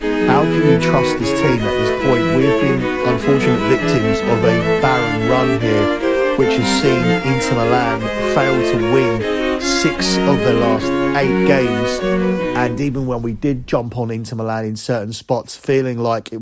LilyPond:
<<
  \new Staff \with { instrumentName = "violin" } { \time 4/4 \tempo 4 = 150 gis'4. a'8 b'4 cis''4 | dis''4 e''4 cis''4 b'4 | e''2. d''8 e''8 | f''4 e''4 d''4 c''4 |
f''1 | dis''4 f''8 dis''8 cis''4 dis''4 | f''4 dis''2 cis''4 | ais'4 dis''4 cis''8 b'4. | }
  \new Staff \with { instrumentName = "violin" } { \time 4/4 dis'4 e'4 fis'4 gis'8 ais'8 | b'2 a'8 gis'8 fis'4 | gis'8 a'8 b'8 gis'8 a'2~ | a'4. g'8 f'4 g'4 |
a'8 ais'8 c''8 a'8 ais'4 gis'8 ais'8 | c''2 ais'4 gis'8 fis'8 | f'4 ais'4 gis'8 fis'8 f'4 | fis'1 | }
  \new Staff \with { instrumentName = "viola" } { \time 4/4 b2. e'4 | fis'4 e'2 dis'8 cis'8 | b4 e'8 d'8 c'8 b8 a4 | d'4 cis'4 d'4 e'8 d'8 |
c'4 f'8 dis'8 cis'8 dis'8 f'8 g'8 | gis'8 fis'8 f'2 dis'4 | cis'2 c'4 cis'4~ | cis'4 b4 ais4 dis'4 | }
  \new Staff \with { instrumentName = "cello" } { \time 4/4 gis8 fis8 e4. dis8 cis4 | b8 a8 gis8 e8 a8 fis8 b8 a8 | gis8 fis8 gis8 e8 a8 g8 f8 e8 | d4 a4 ais2 |
a8 g8 a8 f8 ais8 c'8 cis'4 | gis4 a4 ais4 c'4 | cis'4 fis4 gis4 cis4 | fis4 b4 fis4 b,4 | }
>>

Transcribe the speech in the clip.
how can you trust this team at this point? We've been unfortunate victims of a barren run here, which has seen Inter Milan fail to win six of their last eight games and even when we did jump on Inter Milan in certain spots, feeling like it